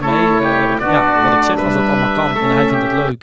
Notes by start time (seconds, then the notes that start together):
0.00 A3 E4 A4 C#5
0.42 G4
0.79 B3 D4 F#4 D5
1.15 A3
1.56 G3 B4 E5
2.34 A3 C#4 A4
2.72 G4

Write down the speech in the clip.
mee. Ja, wat ik zeg, als dat allemaal kan en hij vindt dat leuk.